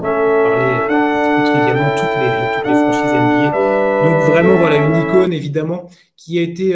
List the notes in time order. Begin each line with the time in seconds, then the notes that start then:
0.00 A3 C#4 A4 E5
0.87 D4 F#5
1.75 C#4 E4 G5
2.63 D4 F#5
3.52 G3 B4 E5
4.40 A3 C#4 A4
4.84 E4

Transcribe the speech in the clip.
pour parler euh, un petit peu trivialement, toutes les, toutes les franchises NBA. Donc vraiment, voilà, une icône, évidemment, qui a été...